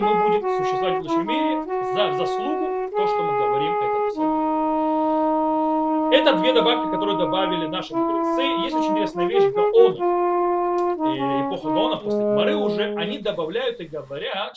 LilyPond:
\new Staff \with { instrumentName = "saxophone" } { \time 4/4 \tempo 4 = 145 gis'4 fis'4. e'8 dis'4 | fis'2. gis'4~ | gis'2 dis'2~ | dis'1~ |
dis'2. e'4~ | e'4 dis'4 f'8 g'8 gis'8 fis'8 | f'2~ f'8 dis'8 cis'4 | dis'4 gis2. | }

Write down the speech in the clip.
мы будем существовать в будущем мире за заслугу то, что мы говорим этот псалом. Это две добавки, которые добавили наши мудрецы. Есть очень интересная вещь, гаоны. Э, эпоха гаонов после Гмары уже, они добавляют и говорят,